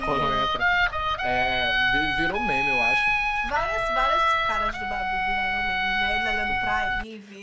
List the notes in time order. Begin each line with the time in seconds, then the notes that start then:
0.00 D#5
0.59 F5
0.91 D#5
1.18 F#5
2.33 G#5
3.55 E5
4.72 F#5